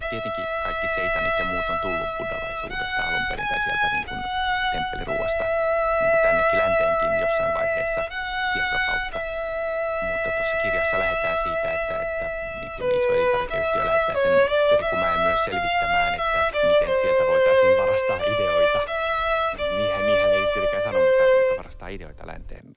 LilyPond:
\new Staff \with { instrumentName = "violin" } { \time 4/4 \tempo 4 = 89 e''1 | fis''4 gis''4 fis''4. e''8~ | e''1 | fis''4. e''2~ e''8~ |
e''2. b'4 | e''4 cis''8 d''8 e''4 f''4 | e''8 d''8 c''2 d''4 | e''4 d''2 c''4 | }